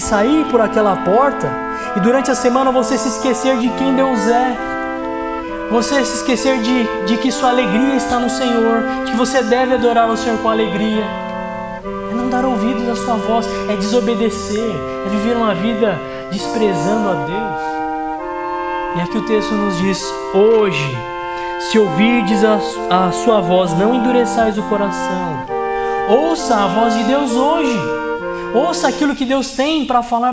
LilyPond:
<<
  \new Staff \with { instrumentName = "flute" } { \time 4/4 \tempo 4 = 66 a'2 b'4 c''4 | e''2 d''4 c''4 | d''8 e''16 f''16 e''8 c''8 g''2 | a''4 d''2. |
e''2 f''4 g''4 | a''4 ais''2 a''4 | g''4 f''4 g''4 a''4 | g''4 f''4 d''4 c''4 | }
  \new Staff \with { instrumentName = "oboe" } { \time 4/4 e'1 | a'4 g'8 a'8 b'4 a'4 | g'2. c''4~ | c''4 b'2. |
c''2 ais'2 | c''4 d''4 c''2~ | c''2 ais'4 c''4 | d''4 c''4 ais'2 | }
  \new Staff \with { instrumentName = "clarinet" } { \time 4/4 c'2 b4 a8 b8 | c'8 d'8 e'2. | d'4 c'4. d'8 e'4 | a4 g'2.~ |
g'2 f'4 dis'4 | f'2 g'4 f'4 | e'4 f'4 e'4 c'4 | g'4 c'4 d'8 dis'8 f'4 | }
  \new Staff \with { instrumentName = "bassoon" } { \time 4/4 a,4 a4 gis4 a4 | f8 b8 c'4 gis4 a4 | b4 c'4. b8 c'8 e8 | fis4 g2. |
c'2 d'4 dis'4~ | dis'4 d'4 e'4 f'4 | c'8 ais8 a4 g4 f4 | ais4 a4 ais4 f4 | }
>>